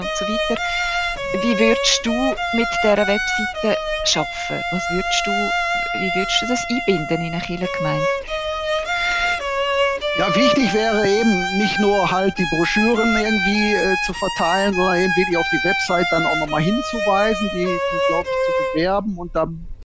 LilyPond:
\new Staff \with { instrumentName = "violin" } { \time 4/4 \tempo 4 = 102 dis''4 f''4 cis''4. dis''8 | f''4 fis''4 dis''4 f''4~ | f''1~ | f''4 cis''4 dis''4 f''4 |
cis''4 d''4 g''2~ | g''4 gis''4 f''8 g''8 gis''4 | ais''4 gis''4 g''4 f''4 | dis''2 cis''4 c''4 | }